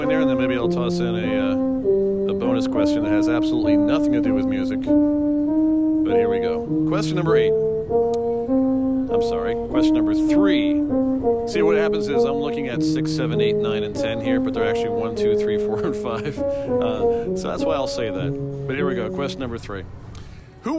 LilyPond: \new Staff \with { instrumentName = "tuba" } { \time 4/4 \tempo 4 = 99 c'4 f4 c'4 g4 | c'8 d'8 dis'4 d'4 c'4 | d'4 dis'4 ais4 dis4 | a4 ais4 c'4 ais4 |
dis'4 d'4 c'8 ais8 gis4 | ais4 dis4 gis4 cis'8 c'8 | ais4 gis2 cis'8 b8 | ais8 fis8 cis'4 cis4 fis4 | }